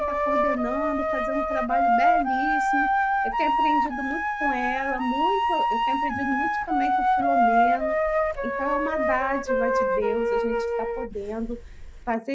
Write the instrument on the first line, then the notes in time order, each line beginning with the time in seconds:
flute
0.00 D5
0.56 D#5
1.68 F5
2.23 G5
3.32 A#5
3.89 G#5
4.98 A#5
6.09 G#5
6.67 F#5
7.21 F5
7.78 D#5
8.35 C#5
8.89 D#5
9.18 C#5
9.46 C5
10.01 A#4